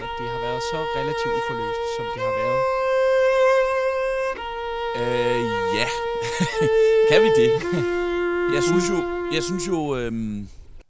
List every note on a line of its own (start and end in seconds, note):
0.00 2.17 A#4
2.17 4.35 C5
4.36 6.51 A#4
6.51 7.60 A4
7.62 9.80 F4